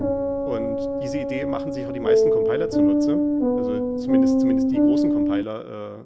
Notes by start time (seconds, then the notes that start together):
0.00 C#4
2.03 A3
2.72 D4
3.40 B3
4.08 C4
4.74 D4